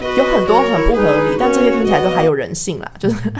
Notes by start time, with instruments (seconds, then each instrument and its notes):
0.00 tuba B3, clarinet F#4, viola B4, violin D#5
0.46 tuba F#3, viola A#4, violin C#5
0.71 clarinet E4
0.92 tuba G#3, clarinet D#4, viola G#4, violin B4
1.35 tuba A#3, clarinet C#4, viola F#4, violin C#5
1.84 clarinet B3, tuba B3, violin D#5
2.09 clarinet A#3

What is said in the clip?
有很多很不合理，但这些听起来都还有人性啦，就是